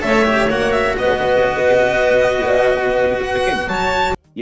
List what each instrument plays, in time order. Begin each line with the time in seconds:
0.00 double bass A3, cello A4, clarinet C#5, violin E5
0.24 cello G4
0.49 double bass A#3, cello F#4, violin F#5
0.71 violin E5
0.97 double bass B3, clarinet B4, violin D#5
3.21 violin F#5
3.67 double bass F#3, clarinet C#5, violin A5